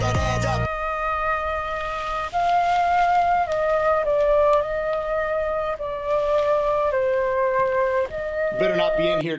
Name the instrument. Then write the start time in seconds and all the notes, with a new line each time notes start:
flute
0.00 D#5
2.32 F5
3.46 D#5
4.04 D5
4.61 D#5
5.78 D5
6.91 C5
8.09 D#5